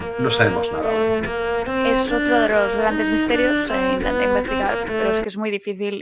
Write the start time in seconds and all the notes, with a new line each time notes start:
0.00 A#3
0.82 A3
1.25 A#3
1.66 C4
2.09 D4
2.50 A#3
2.89 D#4
3.32 D4
3.68 C4
4.03 B3
4.47 C4
4.66 A#3
4.88 A3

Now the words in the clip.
no sabemos nada aún. Es otro de los grandes misterios, se intenta investigar, pero es que es muy difícil